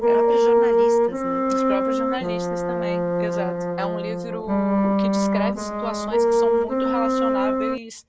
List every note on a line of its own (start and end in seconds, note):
0.00 1.10 A#3
1.10 2.20 C4
2.20 4.42 F3
4.47 5.55 G3
5.55 6.10 G#3
6.10 6.66 A#3
6.68 7.78 C4